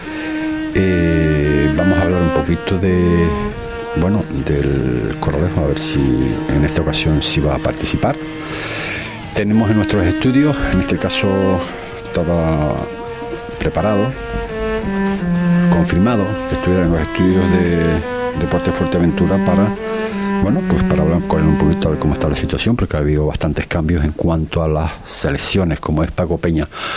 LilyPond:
\new Staff \with { instrumentName = "cello" } { \time 4/4 \tempo 4 = 85 dis'4 d'4 dis'8 d'8 c'8 ais8 | gis4 ais4 dis2~ | dis1~ | dis4. dis'4 cis'4 c'8~ |
c'8 ais2. c'8 | ais8 a8 g8 f4 c'4. | e'8 g8 a8 b8 c'4 g4 | a8 g8 fis4 g4 c4 | }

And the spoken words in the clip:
Eh, vamos a hablar un poquito de, bueno, del Corralejo, a ver si en esta ocasión sí va a participar. Tenemos en nuestros estudios, en este caso estaba preparado, confirmado que estuviera en los estudios de Deporte Fuerteventura para bueno, pues para hablar con él un poquito a ver cómo está la situación, porque ha habido bastantes cambios en cuanto a las selecciones, como es Paco Peña.